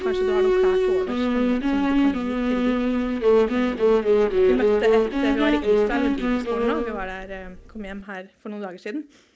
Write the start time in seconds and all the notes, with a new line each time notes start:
0.00 F#4
1.07 B3
1.61 C#4
2.14 B3
3.21 A3
3.49 B3
3.78 A3
4.03 G#3
4.30 F#3
4.57 G#3
4.81 A3
5.12 C#4
5.38 D4
5.62 G#3
5.91 C#4
6.20 B3
6.45 A#3